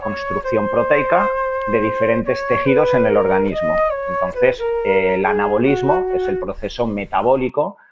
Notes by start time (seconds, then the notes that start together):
0.00 C#5
0.43 C5
2.24 C#5
2.65 B4
3.07 A#4
3.51 D#5
3.90 C#5
4.34 B4
4.59 A#4
5.22 G#4
5.64 F#4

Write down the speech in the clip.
construcción proteica de diferentes tejidos en el organismo. Entonces, el anabolismo es el proceso metabólico